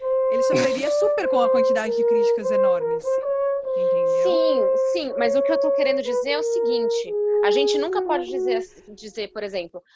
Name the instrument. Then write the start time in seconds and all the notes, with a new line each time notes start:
horn
0.00 C5
0.82 D5
1.22 C5
1.84 A#4
2.41 C5
2.79 A#4
3.03 C5
3.22 C#5
3.64 C5
5.07 C#5
6.04 B4
6.26 A#4
7.06 G#4
7.86 F#4
8.05 F4
8.27 F#4